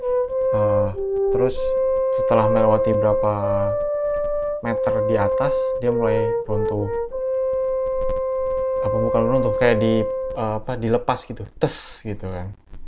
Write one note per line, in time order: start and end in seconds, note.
0.00 0.28 B4
0.28 0.90 C5
0.93 1.54 G4
1.54 3.39 C5
3.39 4.63 D5
4.64 5.84 C5
5.84 6.46 A#4
6.46 6.77 A4
6.78 7.09 A#4
7.11 10.51 C5